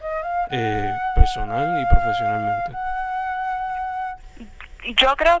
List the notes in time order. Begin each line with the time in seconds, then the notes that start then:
0.00 D#5
0.22 F5
0.48 F#5
1.46 F5
2.70 F#5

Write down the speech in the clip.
eh, personal y profesionalmente? Yo creo